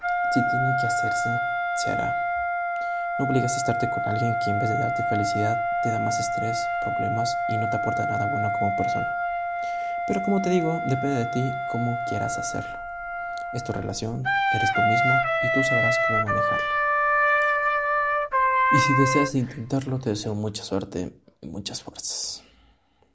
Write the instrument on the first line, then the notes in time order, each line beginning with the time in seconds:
trumpet
0.00 F5
14.24 G5
14.74 F5
15.24 E5
16.27 D5
18.31 C5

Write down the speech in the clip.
Si tiene que hacerse, se hará. No obligas a estarte con alguien que en vez de darte felicidad te da más estrés, problemas y no te aporta nada bueno como persona. Pero como te digo, depende de ti cómo quieras hacerlo. Es tu relación, eres tú mismo y tú sabrás cómo manejarla. Y si deseas intentarlo, te deseo mucha suerte y muchas fuerzas.